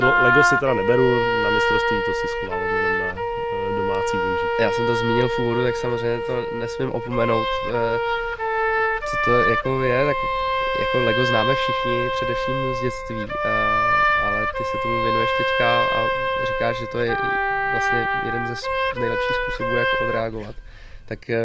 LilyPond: \new Staff \with { instrumentName = "oboe" } { \time 4/4 \tempo 4 = 95 f'4 ais'2. | a'4 ais'2.~ | ais'2.~ ais'16 c''8.~ | c''16 ais'4 a'4 d''4 c''8.~ |
c''1~ | c''4 d''2 c''4~ | c''2. g'4~ | g'4. c''8 b'4 c''4 | }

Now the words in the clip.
Lego si teda neberu na mistrovství, to si schovávám jenom na uh, domácí využití. Já jsem to zmínil v úvodu, tak samozřejmě to nesmím opomenout. Uh, co to jako je, tak jako Lego známe všichni, především z dětství, a, ale ty se tomu věnuješ teďka a říkáš, že to je vlastně jeden ze z nejlepších způsobů, jak odreagovat. Tak